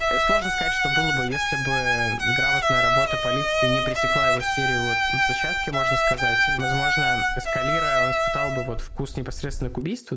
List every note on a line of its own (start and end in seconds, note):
0.00 0.41 E5
0.41 1.29 F#5
1.31 2.19 G#5
2.19 2.62 F#5
2.62 3.06 E5
3.06 3.94 D#5
3.95 4.39 E5
4.40 5.72 G5
5.73 6.17 E5
6.17 6.59 G5
6.59 7.45 F#5
7.45 8.77 E5